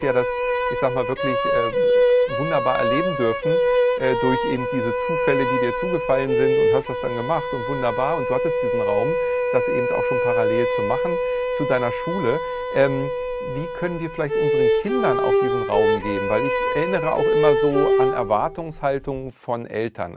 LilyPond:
\new Staff \with { instrumentName = "violin" } { \time 4/4 \tempo 4 = 105 b'2 cis''4 b'4 | cis''2 b'4 ais'4 | b'2. a'4 | b'1~ |
b'1~ | b'1~ | b'4 a'4 g'4. a'8 | b'2 a'4 g'4 | }